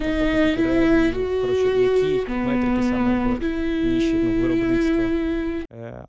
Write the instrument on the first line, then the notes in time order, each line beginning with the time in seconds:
viola
0.00 D#4
0.56 E4
1.12 F#4
2.27 B3
3.41 E4